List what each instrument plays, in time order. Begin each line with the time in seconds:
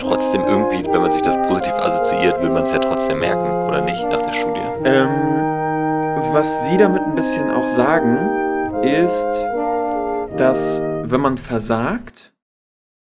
0.00 tuba C4, saxophone D#4, horn C5, flute G#5
0.42 tuba D4, saxophone F4
0.81 tuba D#4, saxophone G4, horn A#4, flute G5
1.23 tuba C4, horn D#5
1.59 tuba G#3, saxophone G#4, horn C5, flute F5
1.98 tuba A#3
2.37 tuba C4, saxophone G4, flute E5
3.15 tuba F3, saxophone G#4, flute F5
3.95 tuba A#3, saxophone D4, horn A#4
4.75 tuba D#3, saxophone D#4, flute G5
6.33 tuba D#4
6.75 tuba D4
7.12 tuba C4, horn C5, flute G#5
7.90 tuba A#3, flute G5
7.97 horn G4
8.70 tuba G#3, horn C5, flute F5
9.49 tuba A#3, saxophone D4, horn A#4
9.91 horn G#4
10.27 tuba D#3, saxophone A#3, horn G4, flute D#5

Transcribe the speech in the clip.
trotzdem irgendwie, wenn man sich das positiv assoziiert, will man es ja trotzdem merken, oder nicht, nach der Studie? Ähm, was Sie damit ein bisschen auch sagen, ist, dass wenn man versagt,